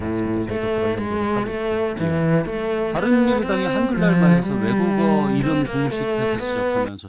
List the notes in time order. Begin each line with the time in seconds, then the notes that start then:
0.00 A2
0.49 A3
0.98 G#3
1.46 A3
1.99 E3
2.45 A3
2.98 B3
3.42 C4
3.96 F3
4.42 G3
5.42 C4
5.65 A#3
5.90 A3
6.39 B3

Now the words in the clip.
같습니다. 저희도 그러려고 노력하고 있고요. 예. 음. 바른미래당이 한글날 맞아서 외국어 이름 중시 태세 지적하면서